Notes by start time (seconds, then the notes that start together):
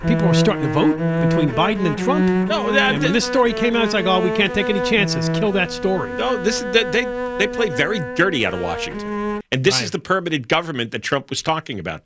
0.02 E3
0.50 D#3
0.98 E3
1.51 A3
1.76 G#3
1.97 F#3
2.47 G#3
2.97 C#4
3.20 B3
3.48 A3
3.73 G#3
3.96 A3
4.46 B3
4.97 E3
5.47 B3
8.40 A#3
8.93 G#3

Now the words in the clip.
People were starting to vote between Biden and Trump. No, that, and when this story came out, it's like, oh, we can't take any chances. Kill that story. No, this is they they- play very dirty out of Washington. And this is the permanent government that Trump was talking about.